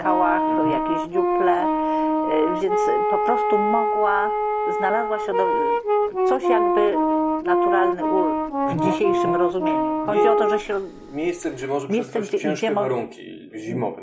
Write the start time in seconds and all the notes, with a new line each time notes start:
0.00 D#4
1.09 F4
1.57 D#4
2.65 G#4
5.29 A#4
5.83 G#4
6.11 F#4
6.38 F4
6.89 D#4
7.42 F4
7.95 D#4
8.48 C#4
8.74 D#4
8.99 F4
9.56 D#4
10.10 G#4